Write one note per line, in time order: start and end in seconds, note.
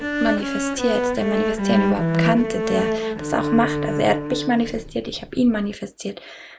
0.00 0.39 D4
0.40 0.77 C#4
0.77 1.17 B3
1.18 1.57 A3
1.57 1.97 G3
1.98 2.37 E3
2.37 3.16 A3
3.16 4.74 D3